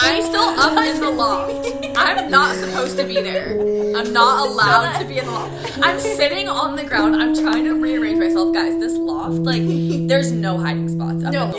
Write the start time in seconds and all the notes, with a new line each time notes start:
0.01 E4
0.62 D#4
1.15 C#4
2.28 F#3
3.47 G#3
4.61 C#3
5.75 C#4
6.94 D#4
8.08 E4
9.23 E3